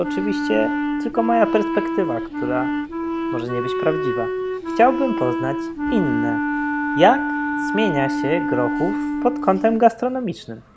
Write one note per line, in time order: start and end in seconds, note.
0.00 1.12 D4
1.12 2.27 E4
2.29 2.87 D4
2.88 3.45 E4
3.45 4.60 F#4
4.61 5.74 E4
5.74 9.78 D4